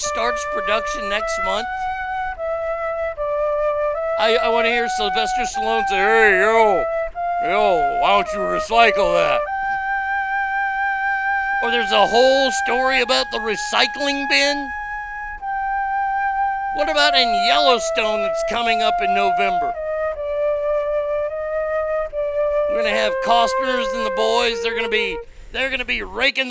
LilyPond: \new Staff \with { instrumentName = "flute" } { \time 4/4 \tempo 4 = 76 d''4. e''8 fis''4 e''4 | d''4 e''4 fis''4 g''4 | e''4 f''4. dis''8 d''4 | g''1~ |
g''8 gis''2. g''8~ | g''4. f''4 e''4 f''8~ | f''4 dis''8 d''4. dis''4 | d''4 c''2 ais'4 | }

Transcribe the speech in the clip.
starts production next month, I, I want to hear Sylvester Stallone say, hey, yo, yo, why don't you recycle that? Or there's a whole story about the recycling bin. What about in Yellowstone that's coming up in November? We're going to have Costners and the boys. They're going to be they're going to be raking